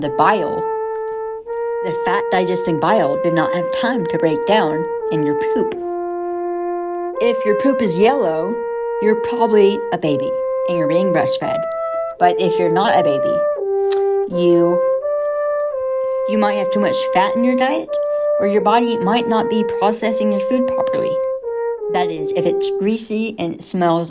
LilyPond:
\new Staff \with { instrumentName = "horn" } { \time 4/4 \tempo 4 = 84 a'2 ais'2 | c''4. ais'4. a'4 | f'2 c''4 ais'4~ | ais'2 c''2 |
e''4 a'4 d''4 g'4 | c''4 d''4 c''2~ | c''4 d''4 ais'2 | c''2 ais'8 gis'8 g'4 | }